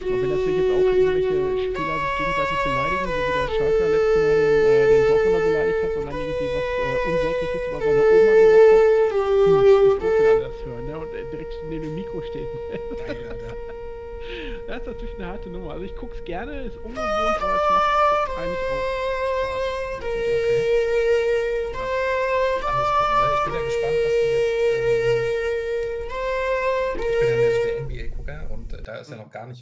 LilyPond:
\new Staff \with { instrumentName = "viola" } { \time 4/4 \tempo 4 = 69 fis'2 cis''4. b'8 | a'2. b'4~ | b'4 a'4. g'4 a'8 | ais'1~ |
ais'2.~ ais'8 dis''8 | d''4 c''2 ais'4~ | ais'4 c''4 d''4 ais'4~ | ais'2 c''4 ais'4 | }